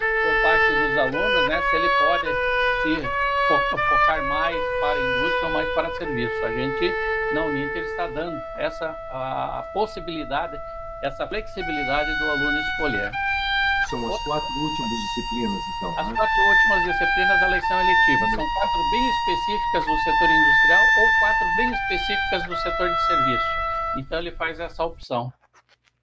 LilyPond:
\new Staff \with { instrumentName = "oboe" } { \time 4/4 \tempo 4 = 80 a'4. b'8 cis''4 b'4 | cis''4 d''8 cis''8 b'2 | a'2. e''4~ | e''2.~ e''8 fis''8~ |
fis''4. g''4 ais''4.~ | ais''4. a''4 g''4 a''8~ | a''8 ais''2 a''4.~ | a''4 g''4 e''2 | }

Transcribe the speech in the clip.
por parte dos alunos, né? Se ele pode se fo focar mais para a indústria ou mais para serviço. A gente na Uninter está dando essa a, a possibilidade, essa flexibilidade do aluno escolher. São as quatro últimas disciplinas, então. As né? quatro últimas disciplinas, elas são eletivas. São quatro bem específicas do setor industrial ou quatro bem específicas do setor de serviço. Então, ele faz essa opção.